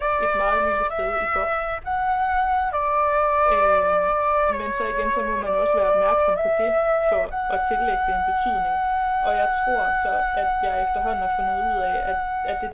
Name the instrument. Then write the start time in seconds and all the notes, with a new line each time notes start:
flute
0.00 D5
0.89 E5
1.83 F#5
2.71 D5
4.52 C#5
5.44 D5
6.35 E5
7.30 F#5